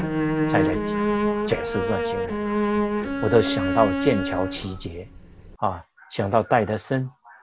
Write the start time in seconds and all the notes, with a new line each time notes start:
0.00 D#3
0.73 G#3
1.53 A#3
2.29 G#3
3.04 C#4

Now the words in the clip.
再来解释这段经文，我都想到剑桥奇杰啊，想到戴德森